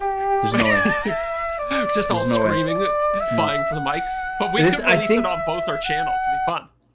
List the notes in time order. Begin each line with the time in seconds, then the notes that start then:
0.00 G4
0.51 D5
1.07 E5
1.58 D5
2.15 C5
2.67 D5
3.20 E5
3.72 F#5
4.79 E5
5.83 F#5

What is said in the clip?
There's no way. Just There's all no screaming, way. vying no. for the mic. But we this, could release think, it on both our channels It'd be fun.